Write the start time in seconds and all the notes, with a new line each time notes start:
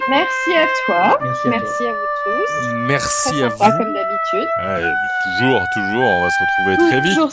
0.00 C5
1.19 D5
3.62 E5
4.81 F#5
5.99 G5